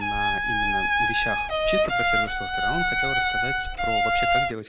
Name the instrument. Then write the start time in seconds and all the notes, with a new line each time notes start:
violin
0.00 G#5
1.49 D#5
1.89 F5
2.27 F#5
3.77 F5